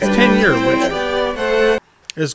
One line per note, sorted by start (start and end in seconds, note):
0.00 0.45 G3
0.00 0.45 D4
0.00 0.44 B4
0.00 1.33 G5
0.44 0.90 C4
0.44 0.89 E4
0.44 0.89 C5
0.89 1.34 B3
0.89 1.34 G4
0.89 1.36 D5
1.34 1.78 A3
1.34 1.78 A4
1.34 1.78 C5
1.34 1.78 F#5